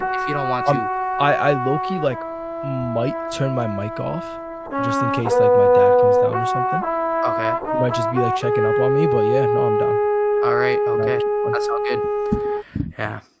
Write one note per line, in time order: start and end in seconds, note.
0.00 2.09 F#4
2.09 4.70 E4
4.70 5.23 C#4
5.28 6.32 B3
6.32 6.82 F#4
6.82 7.61 E4
7.65 7.89 D#4
7.89 8.15 E4
8.15 8.41 F#4
8.41 12.62 G#4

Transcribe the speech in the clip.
if you don't want Um, to, I I low key like might turn my mic off just in case like my dad comes down or something. okay, He might just be like checking up on me, but yeah, no, I'm down. All right, okay, that's all good. Yeah,